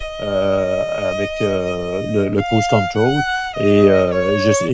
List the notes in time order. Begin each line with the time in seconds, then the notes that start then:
0.00 D#5
2.37 F5
2.94 F#5
3.53 D#5
4.11 C#5